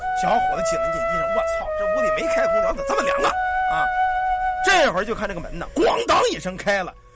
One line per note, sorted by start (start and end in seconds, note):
0.00 0.54 F#5
0.54 1.63 E5
1.64 2.18 D#5
2.19 2.73 E5
2.75 3.29 C#5
3.29 4.93 F#5